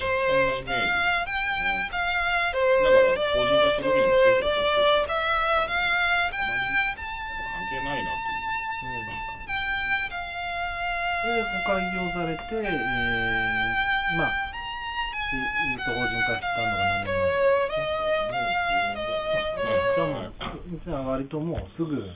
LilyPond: \new Staff \with { instrumentName = "violin" } { \time 4/4 \tempo 4 = 95 c''4 f''4 g''4 f''4 | c''4 d''4 c''4 d''4 | e''4 f''4 g''4 a''4~ | a''2. g''4 |
f''1 | g''2. ais''4 | gis''4 fis''4 f''4 cis''4 | dis''4 f''4 dis''4 cis''4 | }